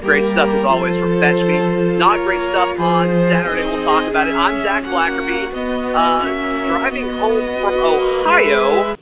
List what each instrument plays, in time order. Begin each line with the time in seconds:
0.00 cello G3, viola A#3, violin G4 A#4
0.68 cello F3, viola F4, violin A4 C5
2.06 cello A#3, violin A#4 C#5
2.76 cello F3, violin G#4 C5
3.44 cello C4, viola D#4, violin D#5
4.12 viola C#4, cello C#4, violin E5
4.83 cello A#3, violin F#4 F#5
5.51 cello B3, viola B3, violin D#5
6.20 cello A#3, viola C#4, violin E5
6.90 viola B3, cello B3, violin D#5
7.56 viola F#4, violin B4
7.91 cello A#3
8.25 cello G#3, viola G#4, violin E5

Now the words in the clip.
Great stuff as always from Fetch Me. Not great stuff on Saturday. We'll talk about it. I'm Zac Blackerby, uh, driving home from Ohio.